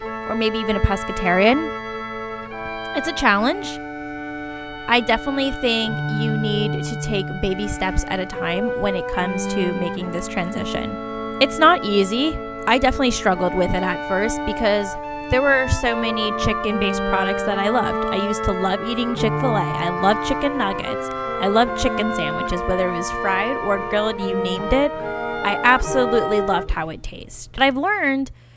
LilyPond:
<<
  \new Staff \with { instrumentName = "oboe" } { \time 4/4 \tempo 4 = 72 e''2. g''4 | fis''1~ | fis''2. g''4 | e''1 |
fis''2 a''4~ a''16 d''8. | g''4 e''2 d''4~ | d''4 e''4 f''4 d''4~ | d''4 dis''4 f''4 dis''4 | }
  \new Staff \with { instrumentName = "flute" } { \time 4/4 cis''1 | a'1~ | a'2 b'2 | a'1~ |
a'2. d''4~ | d''2 cis''4 a'4~ | a'8 b'8 c''2 ais'4~ | ais'2 gis'4 g'4 | }
  \new Staff \with { instrumentName = "trombone" } { \time 4/4 a'2. e'4 | d'1~ | d'1 | cis'1 |
d'2~ d'8 e'8 f'4 | ais'4 a'4. g'8 f'4~ | f'4 g'4 f'2~ | f'4 ais8 dis'4 d'8 dis'4 | }
  \new Staff \with { instrumentName = "double bass" } { \time 4/4 a1 | d'2. d4~ | d4 d'4 b4 g4 | a1 |
d'2~ d'8 c'8 ais8 a8 | g4 a2 d4 | d'4 c'8 ais8 a4 ais4~ | ais8 gis8 g8 dis8 ais4 dis4 | }
>>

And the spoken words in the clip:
or maybe even a pescatarian it's a challenge. I definitely think you need to take baby steps at a time when it comes to making this transition. It's not easy. I definitely struggled with it at first because there were so many chicken based products that I loved. I used to love eating Chick fil A. I love chicken nuggets. I love chicken sandwiches, whether it was fried or grilled, you named it. I absolutely loved how it tastes. But I've learned